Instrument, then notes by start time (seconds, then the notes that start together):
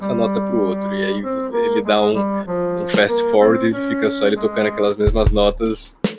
bassoon
0.00 G3
1.22 C4
1.51 A#3
1.84 G#3
2.13 G3
2.46 F3
3.06 A#3
3.39 C4
3.71 C#4
4.35 G#3